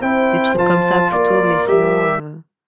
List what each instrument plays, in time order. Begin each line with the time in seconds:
0.00 tuba C4, trombone E4, horn C5, trumpet G5
0.56 tuba F3, trombone F4, trumpet A5
1.10 tuba A#3, horn A#4, trumpet D5
1.67 tuba G3, trombone G4, trumpet E5